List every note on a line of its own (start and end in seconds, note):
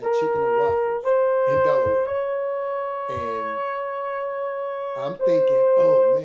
0.01 1.03 A#4
1.03 2.06 C5
2.06 5.16 C#5
5.19 6.23 C5